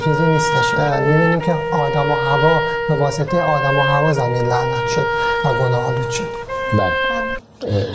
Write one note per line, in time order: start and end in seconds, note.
0.00 0.90 A#4
0.90 1.36 A4
1.39 3.24 A#4
3.26 4.14 C5
4.14 6.44 A#4
6.47 7.39 C5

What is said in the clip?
چیزی نیستش. می‌بینیم که آدم و هوا به واسطه آدم و هوا زمین لعنت شد و گناه آلود شد. بله, بله.